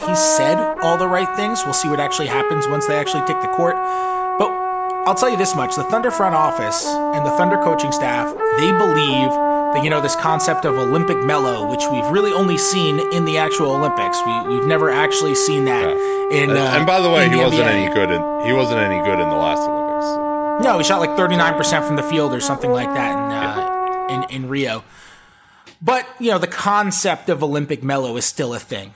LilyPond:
\new Staff \with { instrumentName = "trombone" } { \time 4/4 \tempo 4 = 79 dis'4 fis'2 gis'4 | fis'1 | e'4 d'2 a'4 | d'4 e'8 fis'8 g'4~ g'16 d'8. |
g'2 f'4 g'4~ | g'2 fis'4 d'4~ | d'1~ | d'4. cis'16 b16 cis'4 fis'4 | }